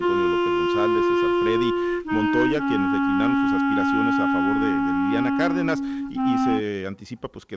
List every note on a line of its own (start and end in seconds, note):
0.00 2.02 F4
2.04 2.54 D#4
2.54 6.10 C#4
6.12 6.60 C4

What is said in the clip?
Antonio López González, César Freddy Montoya, quienes declinaron sus aspiraciones a favor de, Liliana Cárdenas y, se anticipa pues que